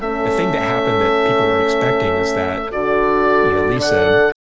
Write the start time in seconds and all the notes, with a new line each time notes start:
0.00 A3 C#4 A4 E5
2.71 D3 F#4 D5
3.77 A4 D5 F#5